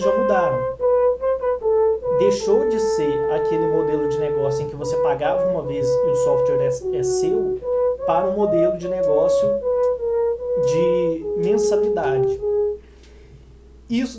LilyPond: \new Staff \with { instrumentName = "horn" } { \time 4/4 \tempo 4 = 150 c''2 b'4 c''8 b'8 | a'4 b'4 a'2~ | a'1 | b'4 cis''4 b'2~ |
b'4 fis'2 b'4 | cis''4 dis''4 cis''2 | b'4 ais'4 b'2 | gis'2 g'4 gis'4 | }